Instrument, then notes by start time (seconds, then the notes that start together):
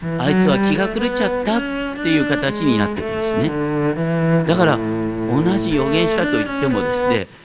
cello
0.01 E3
0.25 F#3
0.50 G3
0.77 A3
0.97 B3
1.49 C#4
1.96 D4
2.47 G#3
2.99 A3
3.47 D3
3.96 E3
4.47 A2
5.72 A3
6.21 D4
6.46 C#4
6.71 B3